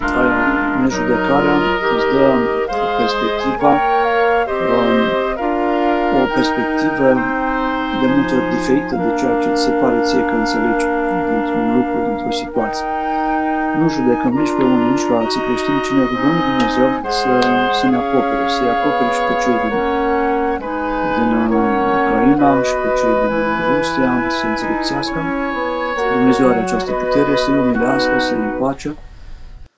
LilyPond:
<<
  \new Staff \with { instrumentName = "flute" } { \time 4/4 \tempo 4 = 67 ais'4 dis''2 f''8 dis''16 gis''16 | g''8 f''8 dis''4 f''4 g''4~ | g''4 gis''4 f''2~ | f''2 g''4. gis''8 |
ais''2 gis''4 fis''4 | f''2 fis''4 gis''4 | fis''4 dis''4 gis''2~ | gis''4 fis''4 dis''4 b'4 | }
  \new Staff \with { instrumentName = "oboe" } { \time 4/4 f'4 ais'2 c''4 | cis''4 c''4 ais'2 | c''2 ais'2~ | ais'1~ |
ais'4 dis''2 c''4 | cis''2. b'4 | cis''4 b'2. | cis''2 b'4 fis'4 | }
  \new Staff \with { instrumentName = "clarinet" } { \time 4/4 d'4 dis'8 f'8 g'4 gis'4 | ais'4 g'4 f'4 dis'4~ | dis'2 d'2~ | d'2 dis'2 |
f'4 fis'4 dis'4 gis'4~ | gis'2 cis'4 dis'4 | cis'4 fis'4 e'2~ | e'4 fis'2 dis'4 | }
  \new Staff \with { instrumentName = "bassoon" } { \time 4/4 gis4 fis4 dis4 gis4 | ais4 c'4 d'4 dis'4 | c'4 f4 ais2~ | ais2 dis'2 |
d'4 dis'4 c'4 gis4 | cis'4 b4 ais4 gis4 | ais4 b4 e4 e'8 dis'8 | cis'8 b8 ais8 fis8 b4 b,4 | }
>>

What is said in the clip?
Aia, nejudecarea îți dă perspectiva, um, o perspectivă de multe ori diferită de ceea ce ți se pare ție că înțelegi dintr-un lucru, dintr-o situație. Nu judecăm nici pe unii, nici pe alții creștini, ci ne rugăm lui Dumnezeu să, să ne acopere, să-i acopere și pe cei din, din uh, Ucraina și pe cei din uh, Rusia, să-i înțelepțească. Dumnezeu are această putere să-i umilească, să-i împace